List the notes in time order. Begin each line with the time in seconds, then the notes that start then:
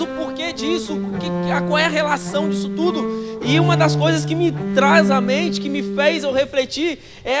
0.00 C4
0.57 A3
0.86 G3
1.15 F3
2.29 G3
2.85 A3
3.44 D3
4.57 G3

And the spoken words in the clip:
o porquê disso, que, qual é a relação disso tudo? E uma das coisas que me traz à mente, que me fez eu refletir, é